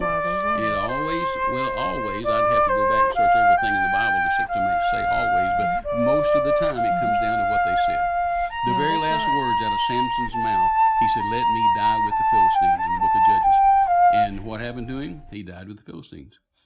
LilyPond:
\new Staff \with { instrumentName = "flute" } { \time 4/4 \tempo 4 = 134 d''2 c''2~ | c''4 d''4 c''4 f''4 | g''2 f''2~ | f''4 d''2 f''4~ |
f''2. ais''4~ | ais''2. a''4~ | a''4 ais''2 a''4 | g''8 a''16 ais''16 a''4 g''4 f''4 | }